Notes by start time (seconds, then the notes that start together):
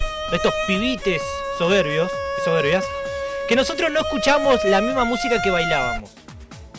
0.00 D#5
1.00 C#5
4.00 D#5
4.98 F5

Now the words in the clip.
de estos pibites soberbios y soberbias, que nosotros no escuchábamos la misma música que bailábamos.